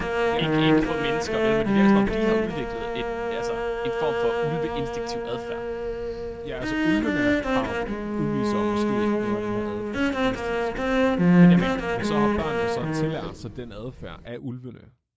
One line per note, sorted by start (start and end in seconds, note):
0.00 0.41 A#3
0.41 0.82 D#3
0.84 1.26 A#3
1.26 1.65 A3
1.65 2.06 G3
2.09 2.49 A3
2.49 6.61 A#3
6.61 7.03 D#4
7.03 7.43 D4
7.43 7.64 C4
7.65 7.86 A#3
7.87 9.94 G#3
9.94 10.13 C#4
10.13 10.34 C4
10.34 10.76 A#3
10.77 11.17 C4
11.17 11.59 F3
11.61 11.79 C4
11.79 12.00 A#3
12.02 12.39 G#3
12.39 12.81 A#3
12.81 13.22 D#3